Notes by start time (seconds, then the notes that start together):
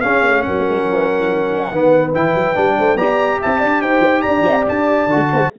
0.00 C#4 G#4 F5
0.42 F#3 A#4 F#5
1.70 D#3 B3 B4
2.13 E3 E4 G5
2.34 F#3
2.55 G3 D4
2.78 A3 C5
2.95 B3 G4 D5 A#5
3.40 C4 E5 A5
3.58 D4 D5
3.81 D#4 C5 G5
4.21 D4 D5 A#5
4.47 C4
4.68 D4 A5
5.06 D3 F#4
5.30 C5